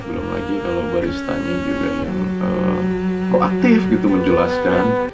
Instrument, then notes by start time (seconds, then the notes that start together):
cello
0.00 A#3
1.04 C#4
2.07 F#3
4.08 B3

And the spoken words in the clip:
Belum lagi kalau baristanya juga yang uh, proaktif gitu menjelaskan